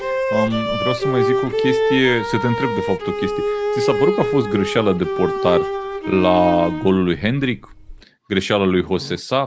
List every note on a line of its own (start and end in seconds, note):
0.00 0.50 C5
0.51 0.99 D5
0.99 1.49 G4
1.51 2.01 A4
2.02 2.99 A#4
2.99 4.99 G#4
5.02 6.01 G4
6.01 7.01 D#4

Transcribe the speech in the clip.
Um, vreau să mai zic o chestie, să te întreb de fapt o chestie. Ți s-a părut că a fost greșeala de portar la golul lui Hendrick? Greșeala lui Hosesa?